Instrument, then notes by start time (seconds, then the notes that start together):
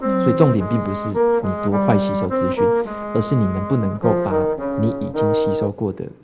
bassoon
0.00 C4
0.58 G#3
1.13 A#3
1.41 G#3
1.71 G3
2.29 C4
2.55 A#3
2.84 G#3
4.02 F3
4.29 D#3
4.56 C#3
5.13 D#3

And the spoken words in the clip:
所以重点并不是你多快吸收资讯，而是你能不能够把你已经吸收过的